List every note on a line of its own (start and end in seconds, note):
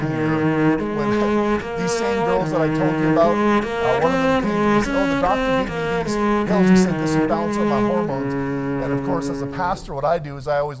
0.00 0.79 D#3
0.79 1.60 G#3
1.60 2.40 A#3
2.40 3.21 D#3
3.22 3.63 G#3
3.63 4.02 A#3
4.02 4.43 C4
4.43 4.84 G#3
4.84 5.25 C#4
5.26 5.66 C4
5.68 6.05 A#3
6.05 6.46 G#3
6.49 6.88 F#3
6.88 7.29 D#3
7.29 8.08 G#3
8.08 9.70 C#3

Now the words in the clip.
here when these same girls that I told you about, uh, one of them came to me and said, Oh, the doctor gave me these pills. He said this was balance out my hormones. And of course, as a pastor, what I do is I always